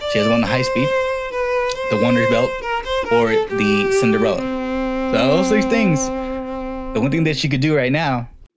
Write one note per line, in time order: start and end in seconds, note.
0.00 0.44 D5
0.45 1.31 C5
1.31 1.74 B4
1.74 2.61 C5
2.61 2.83 A#4
2.84 3.04 C5
3.04 3.25 A#4
3.25 3.47 A4
3.49 4.36 G4
4.36 7.42 C4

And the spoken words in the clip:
She hasn't won the high speed, the Wonders belt, or the Cinderella. So those three things, the one thing that she could do right now